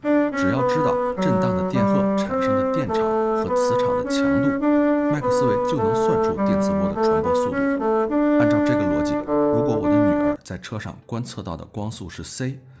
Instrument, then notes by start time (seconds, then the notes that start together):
bassoon
0.03 D4
0.31 C#4
0.56 B3
1.16 F#3
1.73 G3
2.27 C4
2.88 A3
3.46 B3
4.03 C#4
4.60 D4
5.20 B3
5.76 A3
6.36 G3
6.94 A3
7.22 B3
7.50 C#4
7.79 A3
8.08 D4
9.25 D3
9.81 D4